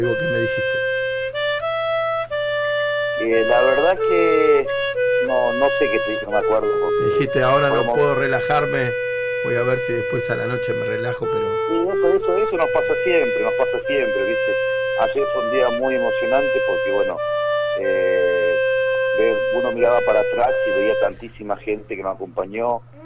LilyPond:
\new Staff \with { instrumentName = "clarinet" } { \time 4/4 \tempo 4 = 91 c''2 d''8 e''4 d''8~ | d''4 cis''4 a'4 cis''8 b'8 | cis''4. b'16 a'16 gis'4 cis''4 | b'1~ |
b'4 a'4 g'8 a'8 b'4~ | b'4 c''2 d''4 | c''2 d''4 c''4~ | c''2 b'4 c''4 | }